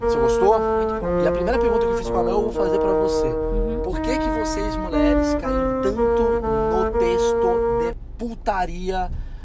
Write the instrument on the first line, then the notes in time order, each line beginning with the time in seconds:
bassoon
0.00 A#3
0.50 A3
1.00 F3
1.52 A#3
2.02 A#2
2.52 D#3
3.91 D#4
4.91 D4
5.42 C4
5.96 A#3
6.41 A3
6.92 A#3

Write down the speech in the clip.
Você gostou? Muito bom. E a primeira pergunta que eu fiz com a Mel eu vou fazer pra você. Uhum. Por que que vocês, mulheres, caem tanto no texto de putaria